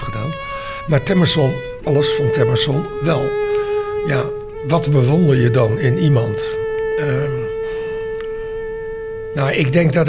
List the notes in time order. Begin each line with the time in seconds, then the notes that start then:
0.00 C#5
0.88 B4
1.84 A4
2.72 G#4
4.53 A4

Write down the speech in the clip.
gedaan. Maar Temmerson, alles van Temmerson, wel. Ja, wat bewonder je dan in iemand? Ehm, nou, ik denk dat